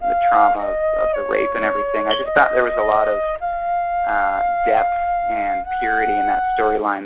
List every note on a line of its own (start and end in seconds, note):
0.00 0.57 F5
0.58 1.13 D#5
1.13 2.24 C#5
2.24 3.38 D#5
3.40 5.64 F5
5.64 6.77 F#5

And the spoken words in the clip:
the trauma of, of the rape and everything. I just thought there was a lot of uh, depth and purity in that storyline